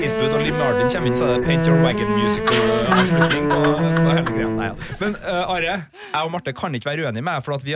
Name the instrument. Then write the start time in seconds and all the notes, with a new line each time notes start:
cello
0.00 A3
0.49 B3
0.96 B2
1.44 E3
1.91 G#3
2.37 A3
2.86 F#3
3.09 E3
3.30 D3
3.77 E3
4.25 A2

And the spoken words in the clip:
Eastwood og Lim Marvin kommer inn, så er det Paint Your Wagon musical-avslutning på, på hele greia. Nei, ja. Men uh, Are, jeg og Marte kan ikke være uenige med deg, for at vi